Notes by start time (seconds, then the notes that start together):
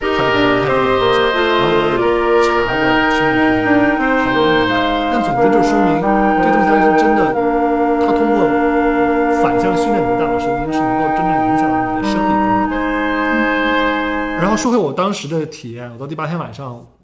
0.00 D#4 G4 A#4 D#5
0.33 D4
0.68 C4 C5
0.99 A#3
1.33 A3 F4
1.97 A#3 A#4 D5
2.65 D#3 D#4 G5
3.34 D#4
3.64 D4
3.98 C4 C5
4.33 A#3
4.67 G#3 F5
5.34 A#3 D4 A#4
5.65 G#3
6.00 G3 D#4 G5
6.35 F3
6.66 D#3
7.33 A#3 D4 F5
10.64 D#4 G5
12.01 G3 A#5
12.66 G#3 C5 G#5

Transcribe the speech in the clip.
他就不知道，因为他也不懂冥想。然后我也查过心电图什么的，毫无意义啊。但总之就是说明这东西还是真的，它通过呃反向训练你的大脑神经是能够真正影响到你的生理功能的。嗯然后说回我当时的体验，我到第八天晚上